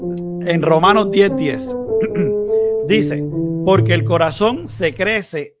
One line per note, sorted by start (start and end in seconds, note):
0.00 0.83 F3
0.83 1.25 G3
1.27 1.66 C4
1.66 1.86 B3
1.88 2.08 A3
2.09 2.47 G#3
2.47 2.88 A3
2.89 3.31 D3
3.31 3.72 E3
3.74 4.15 A2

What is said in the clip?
en Romanos 10:10. 10. dice, porque el corazón se crece,